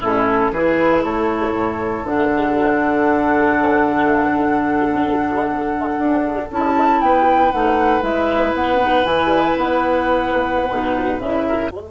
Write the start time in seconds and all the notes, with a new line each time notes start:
0.00 A2 C#4 E4 A4
0.52 E3 E4 G#4 B4
1.03 A3 A4 C#5
1.52 A2
2.03 D3 D4 F#5
5.98 D4
6.51 C#4 E4 A5
7.00 B3 B4 G5
7.51 A3 D#4 F#5
8.01 G#3 E4 E5
8.53 B3 F#5
8.79 D#4
9.03 E3 E4 G#5
9.56 B3 F#5
10.70 B2 D#4
11.18 C#3 E4 E5
11.47 A#4